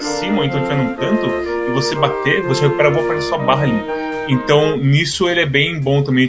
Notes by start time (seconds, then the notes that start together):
0.00 D3 D4 A#4 F5
0.26 D#3
0.47 F3 C4 A4
0.95 A3 F4 C5 D#5
1.42 A#3 A#4 D5
1.93 D#3 G4 C5
2.39 F3 F4 A4
2.88 A#3 A#4 D5
3.12 G#3
3.36 G3 D#4 D#5
3.58 F3
3.85 D#3 G5
4.30 G#3 C5
4.59 G#4